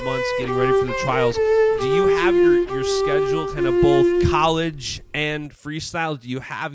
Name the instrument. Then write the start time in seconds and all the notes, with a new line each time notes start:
viola
0.00 B4
0.46 G4
0.87 C5
1.12 A#4
1.34 A4
1.78 G4
2.21 F4
2.68 G4
3.56 F4